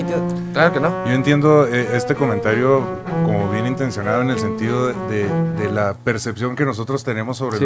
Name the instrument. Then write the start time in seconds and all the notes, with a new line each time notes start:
double bass
0.00 F3
0.64 F#3
1.84 B3
2.16 A#3
2.48 G#3
2.78 F#3
3.10 E3
3.40 F#3
4.02 B3
4.31 A3
4.64 G#3
4.94 F#3
5.26 E3
5.57 F#3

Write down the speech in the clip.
y tiendas... Claro que no. Yo entiendo eh, este comentario como bien intencionado en el sentido de, de- la percepción que nosotros tenemos sobre Sí,